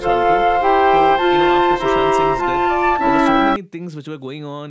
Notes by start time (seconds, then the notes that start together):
0.00 F4 A4 C5 F5
0.61 E4 G4 G5
1.17 F4 A5
1.79 E4 G4 A#5
2.37 F4 A5
2.68 D5
2.98 C#4 E4 E5
3.25 G5